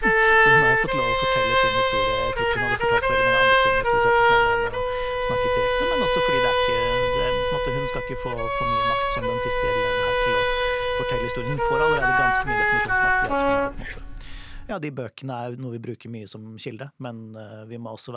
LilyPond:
\new Staff \with { instrumentName = "oboe" } { \time 4/4 \tempo 4 = 140 a'2 c''2~ | c''4. ais'8 gis'8 ais'8 c''4~ | c''4 ais'2 b'4~ | b'1~ |
b'2.~ b'8 cis''8~ | cis''4. b'2~ b'8~ | b'2. ais'4 | fis'4 gis'4 fis'4 cis'4 | }